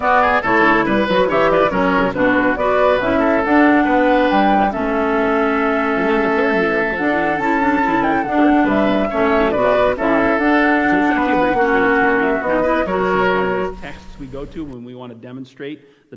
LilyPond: <<
  \new Staff \with { instrumentName = "flute" } { \time 4/4 \tempo 4 = 140 d''4 cis''4 b'4 e''8 d''8 | cis''4 b'4 d''4 e''4 | fis''2 g''4 e''4~ | e''1~ |
e''16 fis''4 a''4. g''8 fis''8.~ | fis''16 e''2 d''4 e''8.~ | e''16 fis''2.~ fis''8.~ | fis''8 e''8 dis''4 cis''2 | }
  \new Staff \with { instrumentName = "oboe" } { \time 4/4 fis'8 gis'8 a'4 b'4 cis''8 b'8 | ais'4 fis'4 b'4. a'8~ | a'4 b'2 a'4~ | a'1~ |
a'1~ | a'16 b'4 cis''4 b'4 a'8.~ | a'2 b'4 fis'4~ | fis'4. b'8 ais'2 | }
  \new Staff \with { instrumentName = "clarinet" } { \time 4/4 b4 e'4. fis'8 g'4 | cis'4 d'4 fis'4 e'4 | d'2. cis'4~ | cis'1~ |
cis'16 d'4 e'8 d'8 e'4 d'8.~ | d'4~ d'16 cis'4 fis'4 e'8.~ | e'16 d'2~ d'8. cis'4~ | cis'4 dis'8 e'8 fis'2 | }
  \new Staff \with { instrumentName = "bassoon" } { \time 4/4 b4 a4 g8 fis8 e4 | fis4 b,4 b4 cis'4 | d'4 b4 g4 a4~ | a1~ |
a16 d'4 cis'2 d'8.~ | d'16 g4 a4 b4 cis'8.~ | cis'16 d'4.~ d'16 b4 ais4~ | ais4 b4 fis2 | }
>>